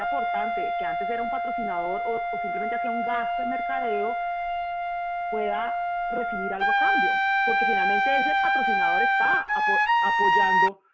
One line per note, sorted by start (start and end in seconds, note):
0.00 6.58 F5
6.59 9.47 G5
9.47 9.86 G#5
9.86 10.68 A#5